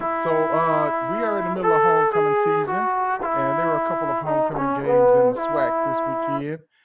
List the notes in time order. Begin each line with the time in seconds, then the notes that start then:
0.00 E4
1.62 A4
2.12 G#4
2.66 F#4
3.22 E4
4.25 D#4
4.57 C#4
4.85 B3
5.35 E4